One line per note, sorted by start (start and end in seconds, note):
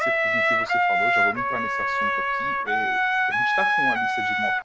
0.00 0.65 E5
0.68 1.34 F5
1.35 2.66 C#5
2.66 3.31 F#5
3.31 3.95 G#5
3.95 4.60 F#5